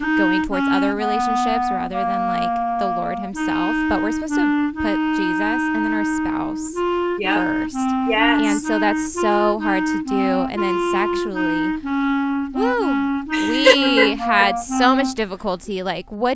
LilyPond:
\new Staff \with { instrumentName = "clarinet" } { \time 4/4 \tempo 4 = 127 dis'4 cis'4 b2 | ais2. dis'4~ | dis'4 d'4 dis'2~ | dis'2~ dis'16 f'4 dis'8.~ |
dis'16 c'4 d'4 dis'4 f'8.~ | f'16 dis'4 c'4 f'4.~ f'16 | dis'4 cis'4. c'8 cis'4 | dis'4 cis'4 ais4 c'4 | }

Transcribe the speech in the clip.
going towards other relationships rather than like the Lord himself but we're supposed to put Jesus and then our spouse yep. first yes and so that's so hard to do and then sexually woo we had so much difficulty. Like, what